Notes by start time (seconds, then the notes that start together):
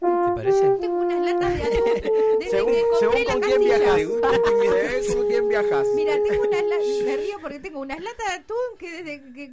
0.01 F4
0.43 G4
0.78 F4
1.62 A#4
2.04 A4
2.45 A#4
3.29 G#4
4.06 A#4
4.90 G#4